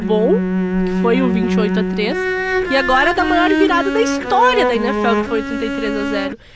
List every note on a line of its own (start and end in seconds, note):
0.00 2.11 F#3
2.11 2.63 F#4
2.65 3.16 F4
3.16 3.68 D#4
3.68 4.21 C#4
4.23 4.73 B3
4.73 5.25 G#3
5.25 6.31 C#4